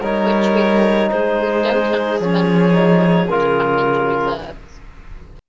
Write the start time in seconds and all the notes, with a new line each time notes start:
0.00 G3 D#4 A#4 C#5
1.10 G#3 G#4 C5
2.20 F3 C#4 C#5
2.71 D#4
3.29 C#3 F4 A#4